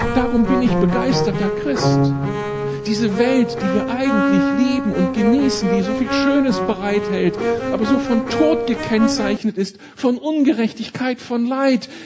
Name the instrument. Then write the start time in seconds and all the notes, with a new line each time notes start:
double bass
0.00 A#3
0.45 F#3
0.67 F3
0.89 F#3
1.11 D#3
1.32 G#3
1.79 C#3
2.23 G#3
3.13 A#3
3.60 C4
4.03 C#4
4.93 C4
5.16 A#3
5.39 G#3
5.61 A#3
5.82 C4
6.05 C#4
6.48 F#3
6.93 G#3
7.39 A#3
7.59 C4
7.83 C#4
8.04 C4
8.28 A#3
8.76 D#4
8.97 C#4
9.16 C4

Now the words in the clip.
Darum bin ich begeisterter Christ. Diese Welt, die wir eigentlich lieben und genießen, die so viel Schönes bereithält, aber so von Tod gekennzeichnet ist, von Ungerechtigkeit, von Leid,